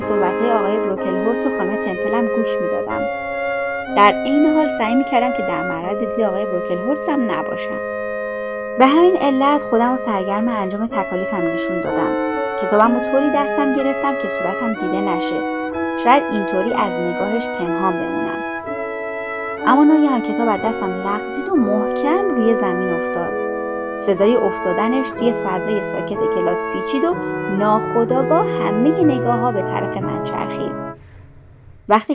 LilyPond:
<<
  \new Staff \with { instrumentName = "trumpet" } { \time 4/4 \tempo 4 = 62 gis'4 dis''2 f''4 | fis''4 f''4 dis''2~ | dis''2.~ dis''16 e''8.~ | e''16 fis''4 gis''4 e''4 fis''8.~ |
fis''16 gis''4 fis''4 gis''4 e''8.~ | e''16 fis''2 d''4.~ d''16~ | d''4 cis''4 b'4 cis''4 | b'8 a'8 gis'4 fis'4 e'4 | }
  \new Staff \with { instrumentName = "horn" } { \time 4/4 dis'4 gis'4 c''4 cis''4 | dis''4 cis''4 c''2~ | c''2.~ c''16 cis''8.~ | cis''16 c''8 cis''8 dis''4 cis''4 b'8.~ |
b'2.~ b'16 a'8.~ | a'4~ a'16 fis'2~ fis'8. | e'1 | fis'4. e'4 dis'8 cis'4 | }
  \new Staff \with { instrumentName = "trombone" } { \time 4/4 c'4 dis'4 gis'2~ | gis'1~ | gis'1~ | gis'16 a'4 gis'2 fis'8.~ |
fis'16 e'4 dis'4 e'4.~ e'16~ | e'16 d'4 cis'4 b4.~ b16~ | b4 a4 e4 a4 | fis4 b4. a8 gis4 | }
  \new Staff \with { instrumentName = "tuba" } { \time 4/4 gis4 c'4 gis4 cis'4 | c'4 cis'4 gis2~ | gis2.~ gis16 cis'8 e'16~ | e'16 dis'8 cis'8 c'8 gis8 cis'4 dis'8.~ |
dis'16 e'4 b4 e'4 cis'8.~ | cis'16 d'4 ais4 b4.~ b16 | gis4 a4 gis4 a4 | dis4 e4 b,4 cis4 | }
>>